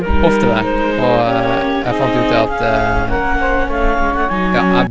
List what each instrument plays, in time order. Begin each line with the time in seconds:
0.00 cello G3, viola D#4, clarinet A#4, saxophone A#4
0.62 cello G#3, clarinet C5
0.94 saxophone G#4
1.22 cello A#3, viola C#4, saxophone G4, clarinet C#5
1.86 cello C4, viola D#4, saxophone G#4, clarinet D#5
2.47 cello C#4, viola C#4, clarinet F5
3.07 cello A#3, saxophone A#4, clarinet F#5
3.39 saxophone C5
3.66 cello A3, saxophone C#5, clarinet F5
3.98 cello G#3
4.14 cello A3, clarinet F#5
4.28 cello F#3, viola D#4, clarinet G#5
4.54 viola C#4